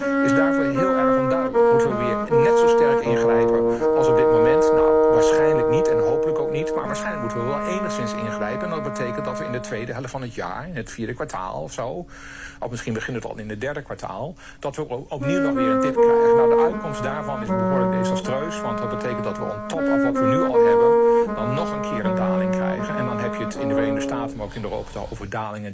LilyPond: \new Staff \with { instrumentName = "bassoon" } { \time 4/4 \tempo 4 = 79 cis'4 c'4 ais8 gis8 ais4 | ais,4 dis2.~ | dis4 gis2.~ | gis4 cis2.~ |
cis1 | cis'8 c'8 ais4 gis4 fis4 | gis2 cis'8 c'8 ais4 | gis4 fis4 gis4 cis4 | }